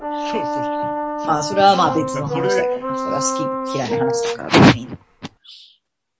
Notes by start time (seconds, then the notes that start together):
0.00 D4
1.72 C4
2.28 B3
2.79 C4
3.85 A#3